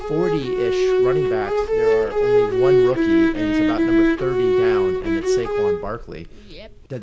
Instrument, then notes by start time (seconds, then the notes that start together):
viola
0.00 G#4
0.43 F#4
1.46 G#4
1.67 A4
2.11 G#4
2.51 F#4
2.95 E4
3.35 D#4
3.76 E4
4.18 F#4
5.04 E4
5.22 F#4
5.44 G#4